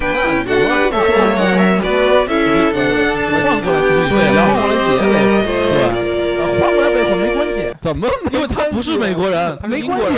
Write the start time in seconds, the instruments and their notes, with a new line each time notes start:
0.00 cello B3, viola D4, violin B4 G5
0.23 cello C#4, viola E4
0.46 cello D4, viola F#4, violin A4 F#5
0.67 viola G4, violin B4
0.91 cello A3, viola A4, violin C#5 E5
1.14 cello G3
1.35 cello F#3, viola A#4, violin F#5
1.58 violin E5
1.81 cello B3, viola F#4, violin B4 D5
2.27 cello C#4, viola E4, violin A4 E5
2.72 cello D4, viola D4, violin F#5
3.16 violin A5
3.63 cello B3, violin G4 G5
4.09 cello G3, viola G4, violin B4
4.54 cello C4, violin C5 D#5
4.98 cello G3, violin A#4
5.44 cello A3, viola F4, violin C5
5.91 cello A#3, violin A#4 D5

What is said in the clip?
那你但如果这么道说的话，道奇豪华吗？呃不是不是不是换过来其实也是对一样的，换过来也违和呀，对。对，呃，换过来违和没关系，怎么因为他不是美国人，没关系。